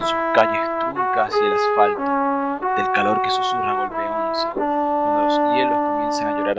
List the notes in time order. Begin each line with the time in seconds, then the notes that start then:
0.00 E4
0.95 F#4
1.32 G#4
1.97 C#4
2.61 F#4
3.90 E4
4.58 D4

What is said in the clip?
en sus calles truncas y el asfalto, del calor que susurra golpe once, cuando los hielos comienzan a llorar